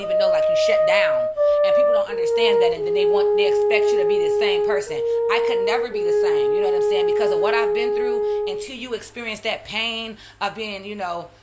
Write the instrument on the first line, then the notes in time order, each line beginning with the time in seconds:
horn
0.00 D#5
1.36 D5
2.08 A#4
2.76 G#4
4.86 A#4
5.90 G#4